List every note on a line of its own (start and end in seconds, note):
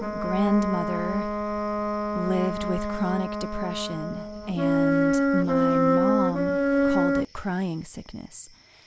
0.00 4.55 G#3
4.55 5.45 C#4
5.46 6.32 C4
6.32 7.23 C#4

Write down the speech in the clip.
grandmother lived with chronic depression, and my mom called it crying sickness.